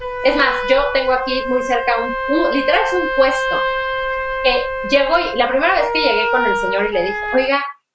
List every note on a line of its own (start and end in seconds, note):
0.00 1.15 B4
1.15 5.76 C5
5.77 6.92 A#4
6.92 7.49 G#4